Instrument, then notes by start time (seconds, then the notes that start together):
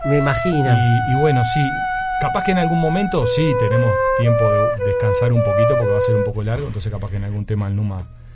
flute
0.00 E5
0.51 F#5
3.20 B4
3.70 C5
4.23 D5
4.78 B4
5.34 D5
5.81 B4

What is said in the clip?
me imagino. Y, y bueno, sí, capaz que en algún momento sí tenemos tiempo de descansar un poquito porque va a ser un poco largo, entonces capaz que en algún tema el Numa